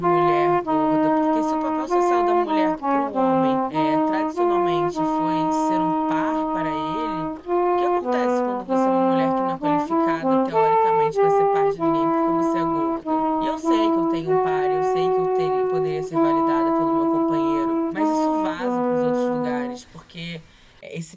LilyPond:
\new Staff \with { instrumentName = "saxophone" } { \time 4/4 \tempo 4 = 97 f'4 dis'2 f'4 | dis'8 cis'8 c'4 dis'4 f'4 | dis'1 | f'4 b4 c'4. d'8 |
e'8 c'8 a'4 g'4 e'4~ | e'4 dis'4 e'4 fis'4~ | fis'2 e'2~ | e'4 dis'4 b2 | }